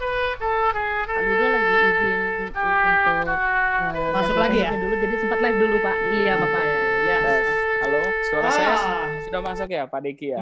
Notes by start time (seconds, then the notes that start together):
0.00 B4
0.40 A4
0.73 G#4
1.07 A4
2.54 G4
3.25 F#4
3.94 B4
4.67 A4